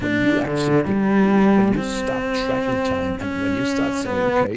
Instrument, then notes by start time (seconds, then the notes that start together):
cello
0.01 D4
0.45 D3
0.84 G3
1.77 C4
3.20 C#4
4.05 B3